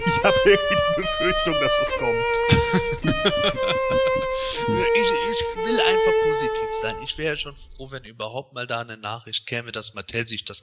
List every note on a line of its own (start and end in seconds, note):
0.00 0.22 A#4
0.22 0.47 C5
0.48 0.99 D5
1.02 1.51 D#5
1.51 1.88 D5
1.90 1.98 C5
1.98 2.98 A#4
3.03 3.28 D#5
3.28 3.54 D5
3.54 4.54 C5
4.54 5.54 A#4
5.54 7.05 A4